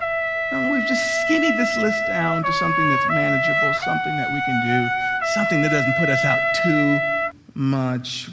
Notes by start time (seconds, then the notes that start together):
0.00 E5
2.43 C#5
3.09 E5
3.81 F#5
5.21 E5